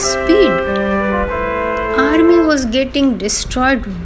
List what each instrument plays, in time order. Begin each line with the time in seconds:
0.00 cello C4, trombone G4, clarinet C5, trumpet E5
0.66 cello G3, trumpet D5
0.99 clarinet B4
1.11 trombone F4
1.27 cello A3, trombone E4, trumpet C5
1.87 clarinet A4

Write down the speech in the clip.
speed. Army was getting destroyed